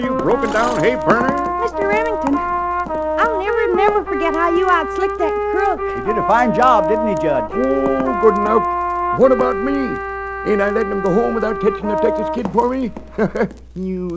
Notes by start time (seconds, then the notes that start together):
0.00 C4
0.30 C#4
0.58 D#4
1.15 F4
1.72 D#4
2.32 F4
2.87 D#4
3.46 A#4
3.73 G#4
4.06 G4
5.18 G#4
5.77 G4
6.06 F4
6.35 D#4
7.51 G4
8.05 F4
9.22 G4
11.82 D#4